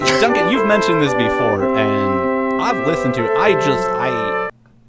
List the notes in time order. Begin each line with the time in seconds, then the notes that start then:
0.00 C4 G4 E5
0.27 B3 D4 D5
0.52 A3 E4 A4 C5
1.04 B3 D4 G4 D5
1.58 C4 E5
2.65 G4 C5
2.91 B3
3.16 A3 A4
3.46 G3
3.72 F#3
3.99 D5